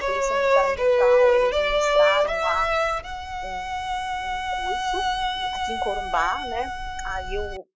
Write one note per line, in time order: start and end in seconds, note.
0.00 0.76 C#5
0.77 1.51 B4
1.51 2.27 D5
2.27 3.02 E5
3.02 7.57 F#5